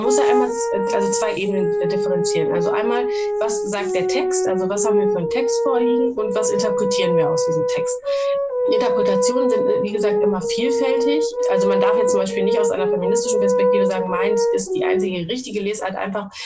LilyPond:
\new Staff \with { instrumentName = "horn" } { \time 4/4 \tempo 4 = 127 gis'4 ais'2 gis'4~ | gis'1 | fis'2 gis'4 ais'4~ | ais'4 b'2.~ |
b'4 cis''4 b'2~ | b'4 gis'4 ais'2 | b'2 ais'4 gis'8 ais'8 | b'4. ais'16 b'16 ais'4 fis'4 | }